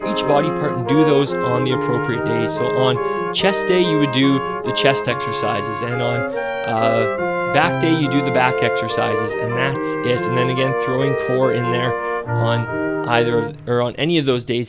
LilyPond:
<<
  \new Staff \with { instrumentName = "trumpet" } { \time 4/4 \tempo 4 = 142 gis'2 cis''4 c''4 | ais'2 c''4 cis''4 | dis''4 c''4 cis''4 c''4 | cis''2 f''4 g''4 |
e''4 f''4 g''4 f''4~ | f''4 d''4 dis''8 d''8 c''4~ | c''4 d''4 dis''4 c''4 | d''4 ais'2. | }
  \new Staff \with { instrumentName = "horn" } { \time 4/4 dis'4 f'4. g'8 gis'4~ | gis'4 g'4 gis'2 | ais'4 gis'2.~ | gis'2 cis''2 |
c''2~ c''8 ais'8 a'4 | c''4 ais'2. | a'4 ais'2 c''8 a'8 | ais'4 f'4 g'4 f'4 | }
  \new Staff \with { instrumentName = "trombone" } { \time 4/4 c'2 ais4 c'4 | f'4 dis'2 f'4 | dis'2 f'4 dis'4 | f'2 gis'4 ais'4 |
g'4 f'4 e'4 c'4 | f'2 dis'8 f'8 g'4 | f'2 g'4 f'4~ | f'4 d'4 dis'4 ais4 | }
  \new Staff \with { instrumentName = "tuba" } { \time 4/4 gis8 g8 f4 ais4 f8 dis8 | d4 dis4 gis4 g8 f8 | g4 gis4 f8 fis8 gis4 | cis2 cis'8 c'8 ais4 |
c'8 g8 f4 c4 f4 | a4 ais8 a8 g8 f8 dis4 | f4 ais4 a8 g8 a8 f8 | ais4 ais,4 dis4. d8 | }
>>